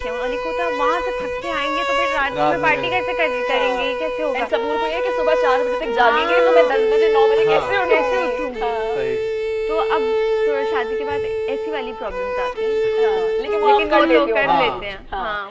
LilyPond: \new Staff \with { instrumentName = "violin" } { \time 4/4 \tempo 4 = 134 b'2.~ b'16 cis''8.~ | cis''4 b'2.~ | b'2 ais'4 b'4~ | b'4 ais'4 b'4 a'4~ |
a'4 b'2 a'4~ | a'1~ | a'2. b'4 | a'2 gis'4 e'4 | }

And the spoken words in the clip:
के आऊँ अली को होता वहाँ से थक के आएँगे तो फिर रात में पार्टी कैसे? कर, करेंगे ये कैसे होगा सबूर को ये कि सुबह चार बजे तक जागेंगे तो मैं हाँ। दस बजे नौ बजे हाँ। कैसे उठूँगी कैसे उठूँगी? हाँ, सही तो अब थोड़ा शादी के बाद ऐसी वाली प्रॉब्लम्स आती हैं। हाँ, लेकिन वो लेकिन वो तो हो। कर हाँ। लेते हैं। हाँ। हाँ